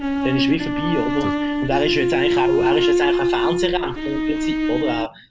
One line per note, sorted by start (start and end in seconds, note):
0.00 0.56 C#4
0.58 1.69 D4
1.69 3.93 F4
3.96 5.05 D#4